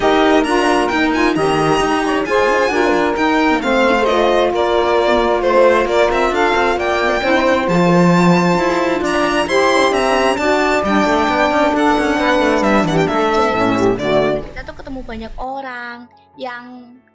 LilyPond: <<
  \new Staff \with { instrumentName = "violin" } { \time 4/4 \tempo 4 = 133 dis''4 ais''4 g''8 gis''8 ais''4~ | ais''4 gis''2 g''4 | f''4 dis''4 d''2 | c''4 d''8 e''8 f''4 g''4~ |
g''4 a''2. | ais''4 c'''4 ais''4 a''4 | g''2 fis''2 | e''8 fis''16 g''16 e''2 d''4 | }
  \new Staff \with { instrumentName = "saxophone" } { \time 4/4 ais'2. dis''4~ | dis''8 cis''8 c''4 ais'2 | c''2 ais'2 | c''4 ais'4 a'4 d''4 |
c''1 | d''4 c''4 e''4 d''4~ | d''2 a'4 b'4~ | b'8 g'8 a'4. g'8 fis'4 | }
  \new Staff \with { instrumentName = "saxophone" } { \time 4/4 g'4 f'4 dis'8 f'8 g'4~ | g'4 gis'4 f'4 dis'4 | c'4 f'2.~ | f'1 |
e'4 f'2.~ | f'4 g'2 fis'4 | d'1~ | d'2 cis'4 a4 | }
  \new Staff \with { instrumentName = "cello" } { \time 4/4 dis'4 d'4 dis'4 dis4 | dis'4 f'4 d'4 dis'4 | a2 ais2 | a4 ais8 c'8 d'8 c'8 ais4 |
c'4 f2 e'4 | d'4 e'4 c'4 d'4 | g8 a8 b8 cis'8 d'8 cis'8 b8 a8 | g8 e8 a4 a,4 d4 | }
>>